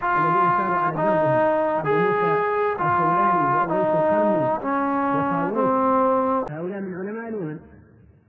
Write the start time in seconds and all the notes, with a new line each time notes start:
0.01 F4
0.97 D#4
1.84 G#4
2.78 F4
3.68 D#4
4.61 C#4
5.53 C4